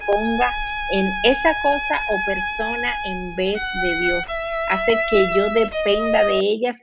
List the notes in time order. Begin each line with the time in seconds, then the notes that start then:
0.00 G#5
3.54 F#5
4.28 E5
5.71 D#5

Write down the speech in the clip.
ponga en esa cosa o persona en vez de Dios, hace que yo dependa de ellas